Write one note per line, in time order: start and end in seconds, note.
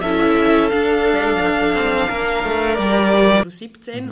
0.00 0.71 C#4
0.00 0.71 E4
0.00 2.07 A4
0.00 0.69 E5
0.69 2.77 D4
0.69 1.74 D4
0.69 2.75 F5
1.74 2.08 C4
2.07 2.43 A#3
2.07 3.43 A#4
2.43 2.78 A3
2.75 3.43 G3
2.75 3.43 G4
2.75 3.43 D5